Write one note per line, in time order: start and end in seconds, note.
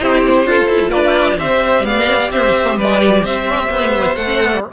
0.00 0.46 C4
0.00 0.46 E4
0.00 0.47 G4
0.00 0.90 C5
0.46 1.37 F4
0.46 0.67 F4
0.46 0.91 A4
0.67 0.90 E4
0.90 1.37 D4
0.90 1.37 B4
0.90 1.36 D5
1.37 1.83 C4
1.37 4.14 G4
1.37 1.85 C5
1.37 1.84 E5
1.83 2.29 B3
1.83 2.31 D5
1.83 2.30 F5
2.30 2.76 C4
2.30 2.76 C5
2.30 2.77 E5
2.76 3.22 G3
2.76 3.22 B4
2.76 3.25 D5
3.23 3.69 C4
3.23 4.60 C5
3.23 4.16 E5
3.70 4.15 B3
4.15 4.60 A3
4.15 4.60 A4
4.15 4.60 F#5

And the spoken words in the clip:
I don't have the strength to go out and, and minister to somebody who's struggling with sin or